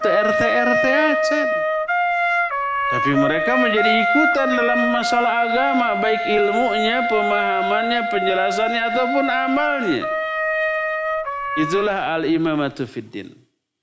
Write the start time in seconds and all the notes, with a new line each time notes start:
0.00 D#5
1.87 F5
2.50 C#5
3.14 D#5
3.75 F5
4.37 D#5
5.01 F5
10.00 D#5
11.24 C#5